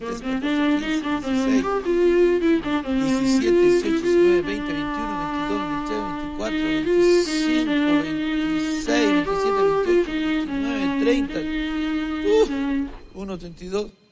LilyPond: \new Staff \with { instrumentName = "viola" } { \time 4/4 \tempo 4 = 149 ais8 c'8 d'4 dis'8 d'8 c'4 | g'8 f'4. e'8 d'8 c'4~ | c'8 f'4 e'8 f'4 d'4~ | d'1 |
dis'4 f'4 dis'4 d'4 | dis'2 d'4 g'4~ | g'8 f'8 dis'4 cis'2 | dis'2. cis'4 | }